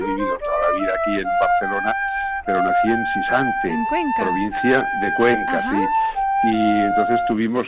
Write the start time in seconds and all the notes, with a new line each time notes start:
0.00 A#4
0.17 C5
0.40 D5
0.79 E5
1.23 F5
1.61 G5
2.45 F5
2.86 G5
3.68 A5
4.50 G5
5.71 A5
6.14 G5
6.52 F5